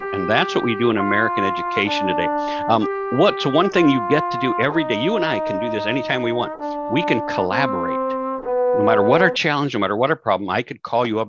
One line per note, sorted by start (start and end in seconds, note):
0.00 0.92 G4
0.96 1.85 F4
1.85 2.79 D4
2.81 3.73 G4
3.73 4.67 F4
4.71 6.58 D#4
6.58 7.48 D4
7.48 8.42 C4
8.44 9.36 B3